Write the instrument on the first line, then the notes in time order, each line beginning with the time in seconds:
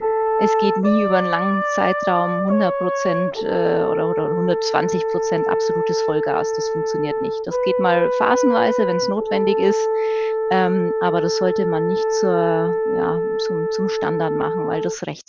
horn
0.00 A4
0.83 D5
2.49 C#5
3.35 A4
7.49 B4
9.17 A4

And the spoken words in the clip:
es geht nie über einen langen Zeitraum 100 Prozent äh, oder, oder 120 Prozent absolutes Vollgas. Das funktioniert nicht. Das geht mal phasenweise, wenn es notwendig ist. Ähm, aber das sollte man nicht zur, ja, zum, zum Standard machen, weil das rächt